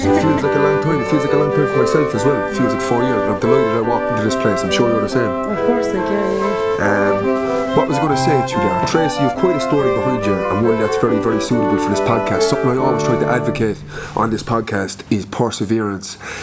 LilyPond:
<<
  \new Staff \with { instrumentName = "flute" } { \time 4/4 \tempo 4 = 141 g'8 a'8 b'4 d''2~ | d''2 e''4 d''4 | c''4 d''4 e''4 d''4 | e''2 c''2 |
d''4 e''4. f''8 g''4 | a''4 g''8 f''8 e''4 d''4~ | d''4 c''4 b'4 a'4 | e''2 d''2 | }
  \new Staff \with { instrumentName = "violin" } { \time 4/4 d'4 g'4 a'4. g'8~ | g'8 fis'8 g'2. | a'4 g'2.~ | g'4 e'2 a'4 |
g'2 c''8 b'8 c''4~ | c''4 d''4 c''2 | b'4 a'4 d'8 e'8 fis'4 | b'4 a'8 g'8 fis'2 | }
  \new Staff \with { instrumentName = "trombone" } { \time 4/4 b8 c'8 d'4. c'8 b4 | c'4 d'4 c'4 d'4 | e'4 d'4 c'4 g4 | c'4 b4 a4 e'4 |
d'4 c'8 b8 c'8 d'8 e'4 | f'8 e'8 d'4 e'8 f'8 g'8 d'8 | g'8 f'8 e'8 fis'8 g'4 d'4~ | d'4 cis'4 a2 | }
  \new Staff \with { instrumentName = "tuba" } { \time 4/4 g,4 g4 fis4 g4 | a4 b4 c'4 b4 | a4 b4 c'4 b4 | c'4 gis4 a2 |
b4 c'2 c4 | f4 b4 c'4 g4~ | g4 a4 b8 cis'8 d'4 | g4 a4 d2 | }
>>